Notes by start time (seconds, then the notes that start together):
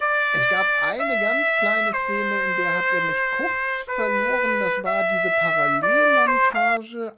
0.00 D5
0.99 E5
1.92 C5
3.87 B4
4.85 E5
5.82 D5
6.26 C5
6.54 F5